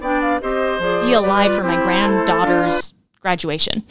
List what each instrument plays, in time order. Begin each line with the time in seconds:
0.00 bassoon B3, clarinet D4, oboe D5, flute G5
0.21 flute F5
0.40 bassoon C4, clarinet G4, oboe C5, flute D#5
0.78 bassoon F3, clarinet G#4, flute D5
1.22 bassoon G3, clarinet G4, oboe B4
1.43 clarinet F4
1.61 bassoon C4, clarinet E4, oboe G4, flute C5
2.01 bassoon A3, oboe A4
2.40 bassoon D4, clarinet F4, flute F5
2.64 oboe B4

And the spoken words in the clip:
be alive for my granddaughter's graduation.